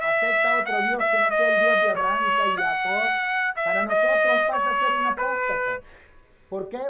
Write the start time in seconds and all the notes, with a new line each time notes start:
0.00 E5
0.65 F#5
0.99 E5
1.30 D#5
1.95 C#5
2.57 F#5
3.56 E5
3.88 D#5
4.52 C#5
5.17 B4